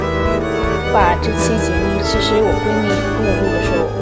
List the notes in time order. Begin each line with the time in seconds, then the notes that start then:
0.00 G#3 E4 B4 E5
0.40 A3 C#5 F#5
0.80 B3 D#4 B4
1.21 E3 E4 G#5
1.59 E4
2.01 C#4 A4 E5
2.41 D4 F#5
2.62 C#4
2.83 D4 D5
3.01 E4 C#5
3.22 B4 G#5
3.43 A4 A5
3.64 C#4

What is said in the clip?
把这期节目，其实我闺蜜跟我录的时候，